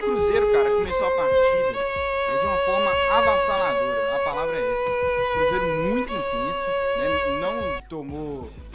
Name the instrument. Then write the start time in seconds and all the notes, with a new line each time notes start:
violin
0.00 G#4
0.89 C5
1.73 C#5
4.32 B4
6.08 C#5